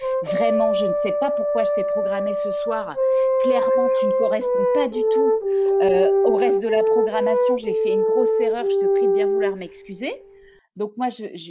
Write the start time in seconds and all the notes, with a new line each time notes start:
0.00 C5
0.26 D5
2.94 C5
4.40 B4
4.91 A4
5.40 G4
6.64 A4
7.11 B4
7.63 A4
8.58 G4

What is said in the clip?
vraiment, je ne sais pas pourquoi je t'ai programmé ce soir. Clairement, tu ne corresponds pas du tout euh, au reste de la programmation. J'ai fait une grosse erreur, je te prie de bien vouloir m'excuser. Donc moi, je,